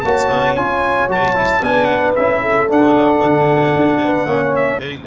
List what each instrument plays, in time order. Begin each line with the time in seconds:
0.00 tuba A#3, trombone F#4, horn C#5, trumpet A5
0.30 tuba B3
0.55 tuba C#4, trombone F4, trumpet G#5
1.08 tuba F#3, trombone F#4, trumpet A5
1.35 trombone E4
1.61 tuba B3, trombone D4, horn B4, trumpet G#5
1.84 trumpet F#5
2.15 tuba C#4, trombone E4, trumpet E5
2.41 horn A4
2.68 trombone D4, tuba D4, trumpet F#5
3.22 tuba D3
3.75 tuba D4
4.04 horn B4
4.26 tuba A#3, trombone C#4, horn C#5
4.56 trumpet E5